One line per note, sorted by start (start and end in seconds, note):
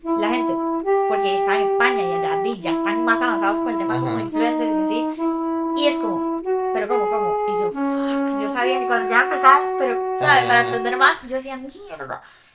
0.00 0.83 E4
0.83 2.54 G4
2.59 4.29 E4
4.29 5.15 D#4
5.15 6.41 E4
6.41 6.84 F#4
6.85 7.71 G#4
7.71 8.56 C#4
8.58 11.15 F#4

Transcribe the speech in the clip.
La gente. Porque estaba en España y allá ya están más avanzados con el tema como Ajá. influencers y así. Y es como, ¿pero cómo, cómo? Y yo, fuck, yo sabía que cuando ya empezaba, pero, ¿sabes? Para entender más, yo decía, mierda.